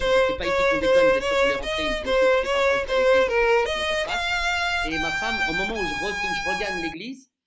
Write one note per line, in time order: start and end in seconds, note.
0.00 0.38 C5
0.42 0.81 C#5
0.81 1.20 C5
1.20 1.61 C#5
1.62 2.03 D#5
2.05 2.44 C5
2.44 2.84 C#5
2.88 3.28 C5
3.28 3.65 A#4
3.65 4.06 D#5
4.08 4.90 F5
4.90 5.72 G5
5.75 6.94 G#5